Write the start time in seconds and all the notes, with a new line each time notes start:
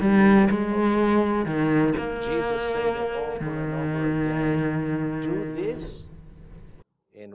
0.00 G3
0.50 G#3
1.45 D#3
1.97 A#3
3.40 D#3